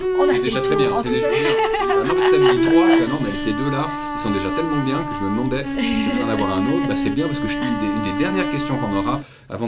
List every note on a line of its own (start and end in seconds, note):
0.00 0.50 F#4
0.52 1.03 G4
1.05 1.78 A4
1.78 2.04 G4
2.05 2.56 F#4
2.56 3.05 E4
3.05 5.62 D4
5.62 7.16 C#4
7.17 9.22 D4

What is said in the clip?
On a C'est fait déjà le très tour, bien. en C'est déjà bien. déjà- Non, parce que t'avais dit trois. je fais, ah non, mais ces deux-là, ils sont déjà tellement bien que je me demandais si on en avoir un autre. Bah, c'est bien parce que je, une, des, une des dernières questions qu'on aura avant